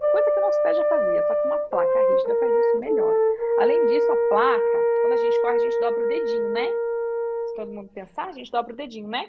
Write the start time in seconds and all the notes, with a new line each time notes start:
0.00 D5
1.71 C5
2.25 A#4
2.85 A4
3.38 A#4